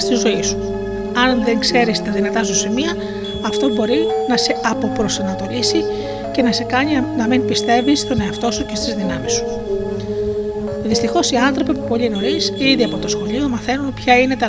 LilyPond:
\new Staff \with { instrumentName = "tuba" } { \time 4/4 \tempo 4 = 143 g2. c'4 | f4 g2.~ | g16 gis4 a4 ais4 c'8.~ | c'16 cis'4 gis4 cis'4 ais8.~ |
ais16 dis'4 gis2~ gis8.~ | gis4 cis'8 c'8 ais4 g4 | gis2 ais4 c'4 | cis'4 g4 dis4 gis4 | }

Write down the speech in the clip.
στη ζωή σου. Αν δεν ξέρεις τα δυνατά σου σημεία, αυτό μπορεί να σε αποπροσανατολίσει και να σε κάνει να μην πιστεύεις στον εαυτό σου και στις δυνάμεις σου. Δυστυχώς οι άνθρωποι που πολύ νωρίς, ήδη από το σχολείο, μαθαίνουν ποια είναι τα